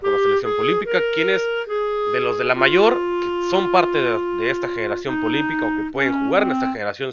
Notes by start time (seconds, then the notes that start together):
0.02 G4
0.42 G#4
0.85 A#4
1.67 G#4
2.55 F4
5.05 D#4
5.94 C#4
6.33 C4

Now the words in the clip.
con la selección olímpica, quiénes de los de la mayor, que son parte de, esta generación olímpica o que pueden jugar en esta generación